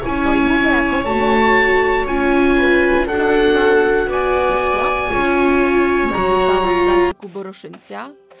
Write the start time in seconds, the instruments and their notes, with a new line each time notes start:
0.00 double bass C#4, viola E4 C#5, oboe G#5
1.04 double bass A3, viola F#4, oboe A5
2.06 double bass C#4, viola F4, oboe G#5
2.57 viola B4
3.06 double bass D4, viola F#4 A4, oboe F#5
4.06 double bass B3, viola D5, oboe G#5
5.09 double bass C#4, viola F4 C#5
6.13 double bass F#3, viola F#4, oboe A#5
6.63 viola F4